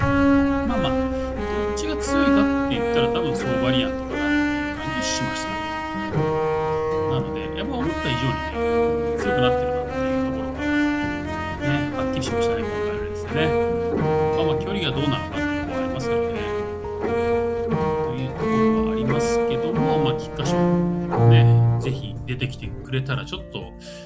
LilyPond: \new Staff \with { instrumentName = "double bass" } { \time 4/4 \tempo 4 = 88 cis'4 c'4 gis4 cis'4 | ais4 c'4 d'4 dis'4~ | dis'4 dis2~ dis8 dis'8~ | dis'8 ais4 b4 c'4 d'8~ |
d'8 dis'8 d'8 c'8 ais8 gis4 ais8~ | ais8 dis4. dis'8 d'8 c'8 ais8 | gis4 ais4 dis4 a4 | ais4 dis4 f4 ais,4 | }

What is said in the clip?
まあまあ、どっちが強いかって言ったら多分ソーバリアントかなっていう感じはしました。なので、やっぱ思った以上にね、強くなってるなっていうところは、ね、はっきりしましたね、今回のレースでね。うん、まあまあ、距離がどうなのかっていうところはありますけどね。というところはありますけども、まあ、菊花賞、ね、ぜひ出てきてくれたらちょっと